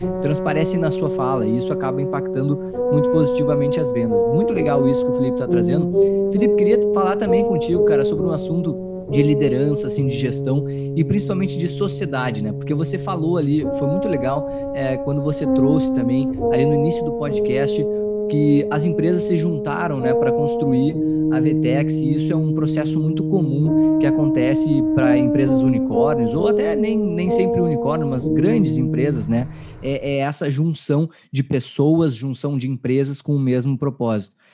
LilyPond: \new Staff \with { instrumentName = "tuba" } { \time 4/4 \tempo 4 = 66 fis2. b4~ | b8 ais8 b4 f8 g8 gis4 | ais8 gis8 fis4 gis4 cis4~ | cis2. cis'4~ |
cis'4 c'4 ais4 gis4~ | gis2 ais4 dis4~ | dis2 dis'4. d'8 | c'8 ais8 gis4 ais4 dis4 | }